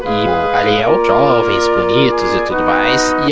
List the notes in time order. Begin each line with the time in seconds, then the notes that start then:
0.00 G#3 G#4 B4 F5
0.82 A#3 F4 A#4 D5
2.10 G#4
2.48 B3 D#4 F#4 D#5